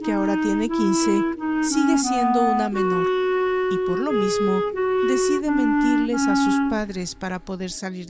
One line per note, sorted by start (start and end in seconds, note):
0.00 0.67 D#4
0.67 1.34 E4
1.37 1.70 D#4
1.70 2.02 C#4
2.02 2.69 B3
2.72 4.05 F#4
4.05 4.73 G#4
4.73 5.40 F#4
5.43 6.08 D4
6.08 6.75 C#4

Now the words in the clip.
que ahora tiene 15, sigue siendo una menor y por lo mismo decide mentirles a sus padres para poder salir